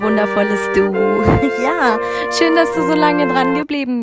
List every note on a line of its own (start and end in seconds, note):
0.00 0.91 G3
0.00 0.89 G4
0.00 0.92 A#4
0.00 0.91 D5
0.91 1.79 A3
0.91 3.63 F4
0.91 2.28 C5
0.91 1.84 F5
1.79 2.70 A#3
1.79 2.72 D5
2.29 3.17 A#4
2.72 3.63 F3
2.72 3.63 C5
3.17 3.63 A4